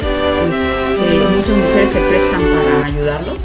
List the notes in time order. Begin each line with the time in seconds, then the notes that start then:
0.00 B3 D4 G4 D5
0.47 C4 E5
0.96 G3 B3 D5
1.43 A3 C4 C5
1.68 F#4
1.90 B3 D4 G4 B4
2.16 C4
2.37 D4 F#4 A4
2.61 D3 C4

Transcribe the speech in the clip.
Este, muchas mujeres se prestan para ayudarlos.